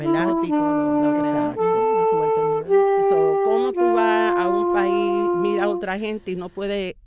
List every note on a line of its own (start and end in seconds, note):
0.00 0.46 E4
0.46 1.53 D4
1.55 2.62 A4
2.65 3.72 G4
3.72 5.86 F4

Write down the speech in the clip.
Exótico, la otra Exacto. la subalternidad. So, ¿Cómo tú vas a un país, mira a otra gente y no puedes